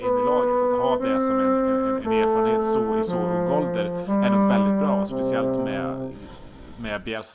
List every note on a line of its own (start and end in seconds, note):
0.00 0.98 B3
0.98 2.00 C4
2.04 3.06 A3
3.06 4.06 F3
4.06 5.08 G3
5.08 6.09 C3